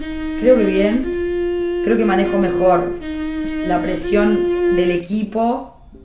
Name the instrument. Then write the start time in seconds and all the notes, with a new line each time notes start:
viola
0.00 D#4
1.02 F4
3.00 D#4
4.02 F4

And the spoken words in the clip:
Creo que bien. Creo que manejo mejor la presión del equipo.